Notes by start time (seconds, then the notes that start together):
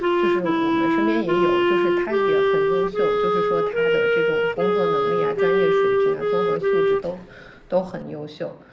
0.00 F4
0.42 E4
1.25 F4
2.08 G4
2.92 G#4
3.72 A#4
4.56 G#4
5.36 G4
6.17 G#4
6.60 G4